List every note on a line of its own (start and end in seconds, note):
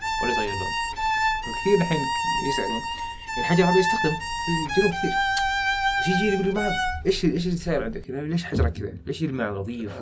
0.00 0.47 A5
0.47 0.93 A#5
0.96 1.42 A5
1.42 3.26 A#5
3.26 4.19 A5
4.19 4.66 A#5
4.68 4.92 G#5
4.92 6.54 G5
6.55 7.01 F#5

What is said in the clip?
ولا يغير لونه فكثير الحين يسألون. يعني الحجر هذا يستخدم في الجنوب كثير. بس يجي يقول ما إيش إيش اللي صاير عندك؟ ليش حجرك كذا؟ ليش الماء نظيف؟